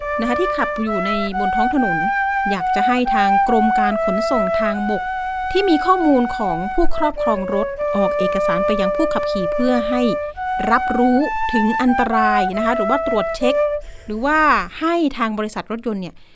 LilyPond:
\new Staff \with { instrumentName = "flute" } { \time 4/4 \tempo 4 = 139 d''2 e''4 fis''4 | g''2 fis''4 g''4 | fis''4 e''2 fis''4~ | fis''1 |
e''8 d''8 cis''4 d''2~ | d''1 | fis''2 a''4. g''8 | fis''4 e''2 d''4 | }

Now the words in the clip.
นะคะที่ขับอยู่ในบนท้องถนนอยากจะให้ทางกรมการขนส่งทางบกที่มีข้อมูลของผู้ครอบครองรถออกเอกสารไปยังผู้ขับขี่เพื่อให้รับรู้ถึงอันตรายนะคะหรือว่าตรวจเช็คหรือว่าให้ทางบริษัทรถยนต์เนี่ย